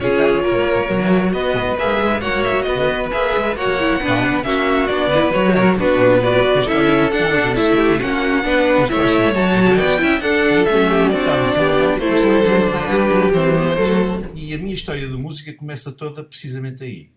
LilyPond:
<<
  \new Staff \with { instrumentName = "violin" } { \time 4/4 \tempo 4 = 135 cis''2. dis''4 | e''4 fis''8 e''8 dis''4 e''4 | fis''2 e''4 d''4 | cis''4 b'4 d''4 e''4 |
fis''4 e''4 fis''2 | e''4 a''4 g''4 fis''4 | e''4 d''2 c''4~ | c''4 b'4 c''2 | }
  \new Staff \with { instrumentName = "violin" } { \time 4/4 gis'4 ais'2 b'4~ | b'4 cis''4 b'2 | cis''4 b'4 fis'4. b'8~ | b'8 ais'8 fis'4 b'4 a'4~ |
a'4. g'8 fis'4 b'4 | cis''2 d''8 e''8 a'4~ | a'8 g'8 fis'4 g'4 a'4~ | a'4 g'2 a'4 | }
  \new Staff \with { instrumentName = "viola" } { \time 4/4 f'2 fis'2 | gis'4 fis'2 gis'4 | fis'8 e'8 d'4 cis'4 d'8 e'8 | fis'4 d'4 fis'4 e'4 |
d'4 e'4 cis'4 d'4 | e'4 fis'4. e'8 d'4 | cis'4 d'2 e'4 | d'2 c'8 b8 a4 | }
  \new Staff \with { instrumentName = "cello" } { \time 4/4 cis'4 ais4 fis4 b4 | ais8 gis8 ais4 b4 ais8 gis8 | ais4 b4 ais4 b4 | fis4 b2 cis'4 |
d'4 a4 ais4 b4 | a4 fis4 b8 cis'8 d'4 | a4 c'4 b4 a8 g8 | fis8 d8 g8 fis8 e4 fis4 | }
>>